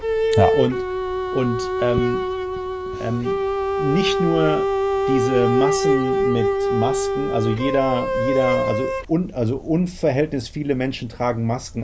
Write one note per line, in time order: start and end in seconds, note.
0.00 0.71 A4
0.71 3.23 F#4
3.23 7.56 G4
7.58 9.03 C5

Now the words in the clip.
Ja. Und, und ähm, ähm, nicht nur diese Massen mit Masken, also jeder, jeder, also, un, also unverhältnis viele Menschen tragen Masken,